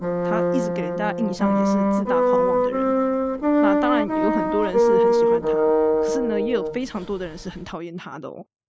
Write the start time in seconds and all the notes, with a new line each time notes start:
0.00 F3
1.38 G3
2.04 B3
2.70 C4
3.41 D4
4.07 D#4
4.72 A#3
5.41 D#3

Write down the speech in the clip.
他一直给人大家印象也是自大狂妄的人。那当然有很多人是很喜欢他，可是呢，也有非常多的人是很讨厌他的哦。